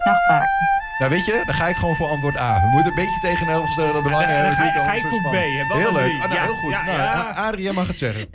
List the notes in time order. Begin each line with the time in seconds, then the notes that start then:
0.00 F5
0.40 G5
0.79 A5
2.47 G5
2.88 A5
4.10 G5
4.91 A5
6.98 G5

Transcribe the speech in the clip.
Nachtbraak. Nou weet je, dan ga ik gewoon voor antwoord A. We moeten een beetje tegenovergestelde belangen En dan hebben. ga ik voor B, hè? spannend. Wel Heel leuk. Ah, nou, Ja, heel goed. ja, nou, ja. A- Adrie, jij mag het zeggen.